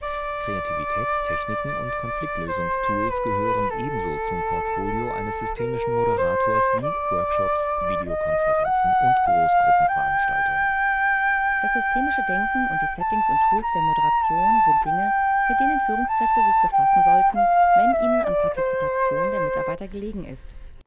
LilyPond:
\new Staff \with { instrumentName = "flute" } { \time 4/4 \tempo 4 = 97 d''1 | c''4 b'4 a'2~ | a'4 ais'4 c''4 d''4~ | d''4 dis''4 fis''4 f''4 |
g''1~ | g''4 a''4 ais''4 a''4 | g''2 a''4 g''4 | f''4 e''8 d''8 c''2 | }